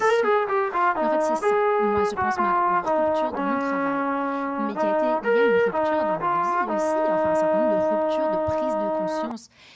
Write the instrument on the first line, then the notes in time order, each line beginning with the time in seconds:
trombone
0.00 A#4
0.23 G#4
0.48 G4
0.73 F4
0.95 D#4
1.41 G#4
2.16 F#4
2.37 F4
2.84 D#4
3.35 C#4
4.75 D#4
5.23 A#4
5.72 D#4
6.20 F4
6.68 D#4